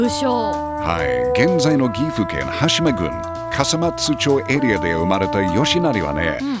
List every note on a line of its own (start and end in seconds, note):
0.00 0.91 D4
0.93 1.81 B3
1.81 4.54 E4
4.56 6.38 D4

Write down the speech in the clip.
武将。はい、現在の岐阜県羽島郡笠松町エリアで生まれた吉成はね、